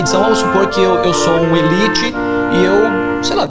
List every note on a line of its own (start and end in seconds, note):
0.00 0.72 A3
0.00 0.71 C4
0.00 1.03 F4
0.08 0.69 C5
0.69 1.07 A#3
0.69 1.09 A#3
0.69 1.38 D5
1.09 1.39 D3
1.09 1.77 F4
1.09 1.41 A#4
1.39 2.08 F3
1.39 2.09 A4
1.39 2.11 C5
1.77 2.11 D#4
2.11 3.47 A#2
2.11 3.47 D4
2.11 3.47 F4
2.11 3.47 A#4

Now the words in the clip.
edição, vamos supor que eu, eu sou um elite e eu, sei lá,